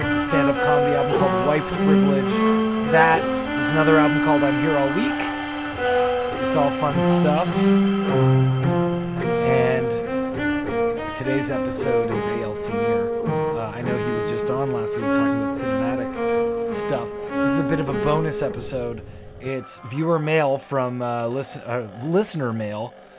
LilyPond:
\new Staff \with { instrumentName = "double bass" } { \time 4/4 \tempo 4 = 104 d'8 cis'8 b4 fis4 g4 | a4 b8 c'8 d'2~ | d'2 b4 c'4 | f4 g4 c4 f4 |
ais4. c'8 d'8 ais8 dis'8 d'8 | c'8 ais8 gis4 ais4 dis4 | gis2 cis'4 c'4 | ais4 gis4 cis'4 gis4 | }